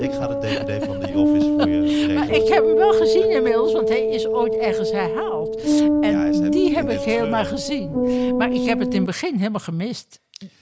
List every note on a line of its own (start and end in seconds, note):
0.00 1.12 C#4
1.12 2.25 D4
2.28 5.63 A3
5.63 6.76 D4
6.79 7.92 C#4
7.93 9.06 B3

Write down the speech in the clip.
Ik ga de DVD van The Office voor je regelen. Maar ik heb hem wel gezien inmiddels, want hij is ooit ergens herhaald. En Ja, die heb ik helemaal gezien. Maar ik heb het in het begin helemaal gemist.